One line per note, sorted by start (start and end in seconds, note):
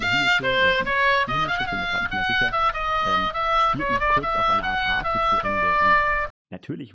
0.00 0.41 F5
0.42 0.84 C5
0.85 1.27 C#5
1.27 1.47 D#5
1.47 1.58 F5
1.58 1.66 F#5
1.66 2.08 F5
2.11 2.52 F#5
2.52 2.73 E5
2.73 3.33 D#5
3.33 3.75 E5
3.78 3.99 C#5
3.99 4.20 D5
4.22 4.62 E5
4.62 5.03 F#5
5.03 5.43 E5
5.43 6.27 D5